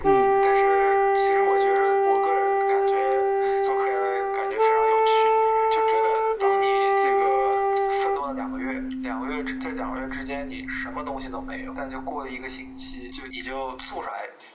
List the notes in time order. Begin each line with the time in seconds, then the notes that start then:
0.02 G4
4.55 A4
6.36 G4
8.18 C4